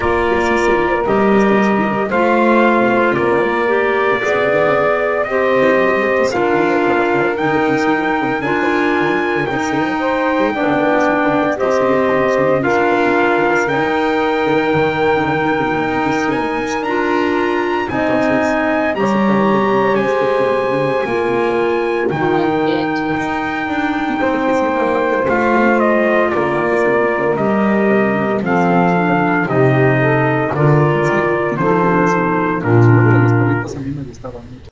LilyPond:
<<
  \new Staff \with { instrumentName = "trumpet" } { \time 4/4 \tempo 4 = 57 d''4 dis''4 f''4 d''4~ | d''4 dis''4 f''4 g''4 | gis''4 g''2 dis''4 | f''4 g''2~ g''8 gis''8 |
ais''4 gis''4 ais''4 gis''4~ | gis''4 g''2. | f''8 dis''8 d''4 dis''4 f''4 | dis''4 d''4 c''4 ais'4 | }
  \new Staff \with { instrumentName = "saxophone" } { \time 4/4 ais'2 c''4 ais'4 | d''4 c''4 ais'2~ | ais'4. c''8 d''4 c''4 | ais'1~ |
ais'4 dis''4 cis''4 c''4 | ais'2. c''4~ | c''4 ais'2 a'4 | g'8 a'8 ais'4 a'4 f'4 | }
  \new Staff \with { instrumentName = "clarinet" } { \time 4/4 f'4 g'4 f'4. g'8 | gis'4 g'4 f'4 dis'4 | f'4 dis'4 d'4 g'4 | f'4 dis'2. |
f'4 dis'4 g'2 | f'4 dis'2. | f'2 g'4 c'8 d'8 | dis'4 f'4 dis'16 d'16 dis'8 d'4 | }
  \new Staff \with { instrumentName = "double bass" } { \time 4/4 ais4 g4 a4 ais4 | b4 c'4 d'4 dis'4 | d'4 dis'4 b4 c'4 | d'4 dis'4 dis4 dis'4 |
d'4 c'4 g4 gis4 | ais4 dis4 dis'8 d'8 c'8 ais8 | a4 ais4 g4 f4 | c4 d8 dis8 f4 ais,4 | }
>>